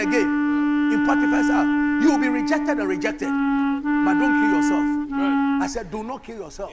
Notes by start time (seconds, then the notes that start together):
0.00 D4
3.19 C#4
3.81 D4
5.07 C#4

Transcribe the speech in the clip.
again in Potiphar's house. You will be rejected and rejected. Mm. But don't kill yourself. Amen. I said, do not kill yourself.